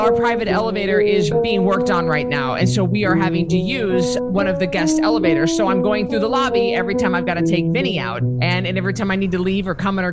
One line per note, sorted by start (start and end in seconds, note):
0.00 0.43 A#3
0.47 0.86 F#3
0.86 1.29 G#3
1.31 1.73 A#3
1.73 2.60 B3
2.60 3.03 B2
3.04 3.47 E3
3.49 3.89 F#3
3.89 4.32 B3
4.37 4.76 C#4
4.76 5.19 D#4
5.22 5.66 E4
5.66 6.09 B3
6.09 6.28 C#4
6.28 6.49 B3
6.49 6.92 A#3
6.92 7.35 B3
7.37 7.78 E3
7.78 8.19 F#3
8.19 9.05 B2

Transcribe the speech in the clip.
our private elevator is being worked on right now. And so we are having to use one of the guest elevators. So I'm going through the lobby every time I've got to take Vinny out. And, and every time I need to leave or coming or